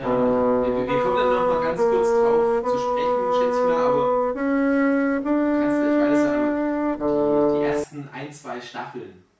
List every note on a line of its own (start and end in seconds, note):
0.02 0.87 B2
0.87 1.74 B3
1.76 2.62 A#3
2.62 4.34 B3
4.34 5.21 C#4
5.24 6.98 D4
6.98 7.84 D3